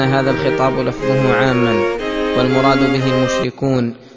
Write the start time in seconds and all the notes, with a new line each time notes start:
0.00 D#3 D#4 G4 A#4
0.96 G#3 G#4 C5
1.46 A#3 F4 A#4 C#5
1.99 C4 D#4 G#4 D#5
2.48 C#4 F5
2.98 C4 G#4 C5 D#5
3.24 G4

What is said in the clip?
هذا الخطاب لفظه عاما والمراد به المشركون